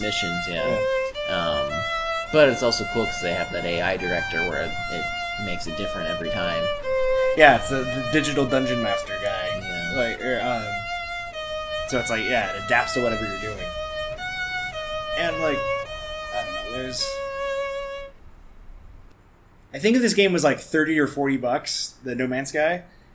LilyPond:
\new Staff \with { instrumentName = "violin" } { \time 4/4 \tempo 4 = 106 f''4 c''4 d''4 e''4 | f''2. g''4 | f''2 dis''4 d''4 | c''4 dis''2 d''4 |
dis''4 fis''4 f''2 | dis''4 fis''4 e''2 | dis''4 fis''4 dis''4 cis''4 | dis''2 cis''2 | }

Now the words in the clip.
missions missions yeah, um but it's also cool because they have that AI director where it, it makes it different every time Yeah, it's the, the digital dungeon master guy. Yeah. Like, or, um, so it's like, yeah, it adapts to whatever you're doing. And like, I don't know. There's, I think if this game was like thirty or forty bucks, the No Man's Sky,